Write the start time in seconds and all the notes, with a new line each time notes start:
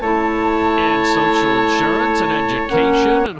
0.00 A3 E4 C#5 A5
2.68 A#3 C#4 F#5